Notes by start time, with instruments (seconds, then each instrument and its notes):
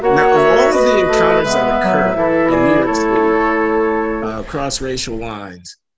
0.00 bassoon A#3, clarinet F#4, oboe C#5, flute F#5
0.36 flute E5
0.71 bassoon B3, oboe B4, flute D#5
1.07 bassoon A3
1.43 bassoon G#3, clarinet B3, flute E5
1.83 bassoon F#3
2.13 bassoon E3, clarinet E4, oboe A4
2.50 oboe G#4, flute D5
2.85 bassoon A3, oboe A4, flute C#5